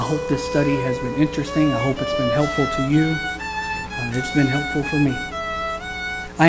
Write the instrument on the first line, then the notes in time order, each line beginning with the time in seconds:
violin
0.01 B4
1.45 C#5
1.96 D5
2.40 E5
2.92 F#5
3.38 A5
3.90 G#5
4.11 F#5
4.82 G#5
5.08 F#5
5.31 E5
5.80 F#5